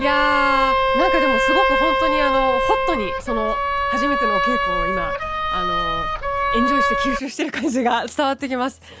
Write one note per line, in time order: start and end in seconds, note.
0.00 3.20 C5
3.26 5.19 C#5
5.19 6.17 D#5
6.21 7.19 C#5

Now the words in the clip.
いやーなんかでもすごく本当にあのホットにその初めてのお稽古を今あのエンジョイして吸収してる感じが 伝わってきます。